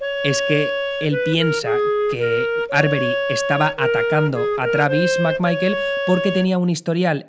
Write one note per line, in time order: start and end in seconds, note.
0.00 1.08 C#5
1.11 1.38 B4
1.38 1.63 A#4
1.63 2.17 G#4
2.18 2.69 A#4
2.69 3.77 C#5
3.77 4.31 A#4
4.33 4.60 G#4
4.61 4.86 A#4
4.86 5.40 C5
5.42 6.48 C#5